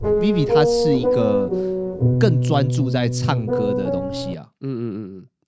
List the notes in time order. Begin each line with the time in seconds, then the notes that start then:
0.02 G#3
0.48 A#3
1.03 B3
1.49 F#3
2.00 B2
3.47 B3
3.83 C#4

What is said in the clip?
Vivi 他是一个 更专注在唱歌的东西啊，嗯嗯嗯嗯。